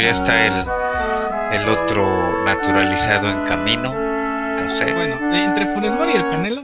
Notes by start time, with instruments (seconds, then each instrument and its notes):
0.00 bassoon F#3, clarinet C#4, oboe A#4, flute F#5
0.63 bassoon B3, clarinet B3, oboe F#4, flute D#5
0.97 bassoon A3
1.28 bassoon G#3, oboe G#4, flute E5
1.62 bassoon E3, clarinet E4, flute D5
1.94 bassoon B3, oboe A4, flute C#5
2.58 clarinet D4, bassoon D4, flute F#5
3.23 bassoon G#3, oboe B4, flute E5
3.90 bassoon A3, clarinet C#4, oboe A4
5.17 bassoon D4, clarinet D4, flute F#5
5.80 bassoon A#3, clarinet C#4, oboe C#5